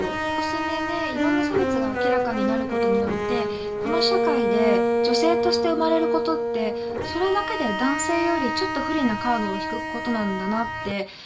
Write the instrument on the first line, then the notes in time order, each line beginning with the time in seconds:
double bass
0.00 D#4
1.15 D4
1.57 C4
1.94 B3
2.31 C4
2.69 A#3
3.09 G#3
3.85 A#3
7.01 D#4